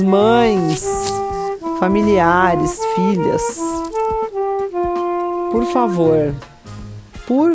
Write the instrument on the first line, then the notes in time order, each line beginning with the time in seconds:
saxophone
0.00 F#4
0.79 G4
1.58 E4
2.35 F4
2.77 A4
3.13 A#4
3.53 E4
3.90 A4
4.30 G4
4.69 F4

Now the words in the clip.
mães, familiares, filhas. Por favor, por